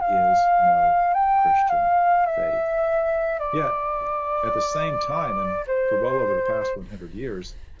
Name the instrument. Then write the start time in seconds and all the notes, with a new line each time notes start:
flute
0.00 F5
1.13 G5
1.69 F5
2.25 E5
3.39 D5
5.66 C5